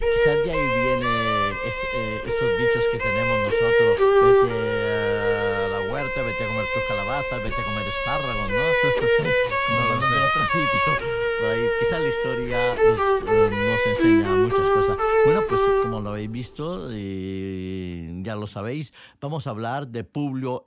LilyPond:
\new Staff \with { instrumentName = "viola" } { \time 4/4 \tempo 4 = 120 ais'4 c''4 d''4 c''4~ | c''8 ais'4. c''4 ais'4 | g'4 ais'2. | c''2. cis''4~ |
cis''4 b'4 ais'8 b'8 cis''4 | dis''4 cis''4 ais'2~ | ais'4 b'8 a'8 g'8 a'8 b'4 | e'8 fis'8 g'4 a'4 g'4 | }